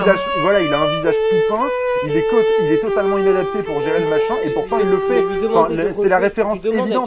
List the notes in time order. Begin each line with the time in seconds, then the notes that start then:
0.00 C#5
0.51 D5
1.04 A4
1.59 B4
2.07 A4
2.86 G4
3.65 A4
4.68 G4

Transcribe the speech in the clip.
visage, voilà, il a un visage poupin, il est, il est totalement inadapté pour gérer le machin, et pourtant de- il le fait. Enfin, de le- c'est la référence lui demande évidente.